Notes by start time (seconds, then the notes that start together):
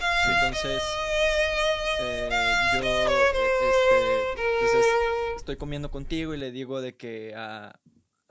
0.00 F5
0.52 D#5
2.30 F5
2.82 D#5
3.07 C#5
3.32 C5
4.36 A#4